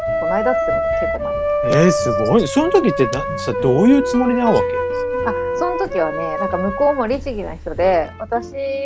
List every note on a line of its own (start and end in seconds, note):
0.00 1.18 E5
1.18 2.36 D5
2.37 3.51 C#5
3.51 5.86 B4
5.88 7.06 C#5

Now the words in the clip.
この間って言っても結構前だけえー、すごい。その時ってなさどういうつもりで会うわけ？どあその時はねなんか向こうも律儀な人で私